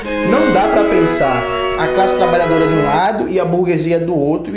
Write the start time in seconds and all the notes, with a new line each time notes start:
0.00 G#3 D#4 C5 G#5
0.30 F#5
0.61 C#4 E4 G#4 E5
0.89 B3
1.20 A#3 F#4 C#5
1.81 B3 B4 D#5
2.40 A#3 G#4 E5
2.71 G#3